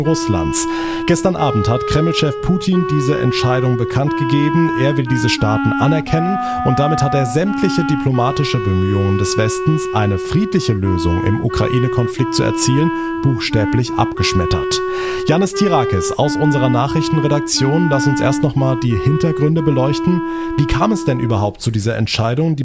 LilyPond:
\new Staff \with { instrumentName = "clarinet" } { \time 4/4 \tempo 4 = 89 e'2 gis'2 | fis'2 e'4. dis'8 | cis'4 b2 cis'4 | fis'1 |
e'4 fis'4 e'2 | d'8 e'8 fis'2 g'4 | d'4 e'4 d'4. e'8 | fis'4 e'2. | }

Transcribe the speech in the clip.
Russlands. Gestern Abend hat Kremlchef Putin diese Entscheidung bekannt gegeben. Er will diese Staaten anerkennen und damit hat er sämtliche diplomatische Bemühungen des Westens, eine friedliche Lösung im Ukraine-Konflikt zu erzielen, buchstäblich abgeschmettert. Janis Tirakis aus unserer Nachrichtenredaktion, lass uns erst nochmal die Hintergründe beleuchten. Wie kam es denn überhaupt zu dieser Entscheidung? Entscheidung, die